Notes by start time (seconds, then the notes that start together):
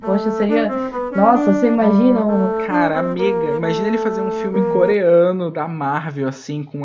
0.01 A3
0.47 D4
0.68 C4
0.91 B3
1.11 C#4
1.33 D4
1.80 G3
2.27 A3
2.69 D4
2.93 C4
3.17 A#3
3.61 A3
4.51 A#3